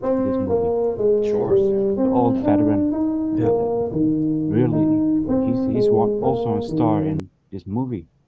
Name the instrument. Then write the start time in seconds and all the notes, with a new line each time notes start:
tuba
0.02 C4
0.49 A#3
0.97 G#3
1.48 G3
1.96 C4
2.43 D4
2.92 D#4
3.42 A#3
3.91 D#3
4.72 D#4
5.28 C4
5.73 G#3
6.21 A#3
6.68 D#3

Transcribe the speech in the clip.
in this movie, Sure. Yeah. the old Yeah. veteran. Yeah. Uh, really, he's he's one also a star in this movie.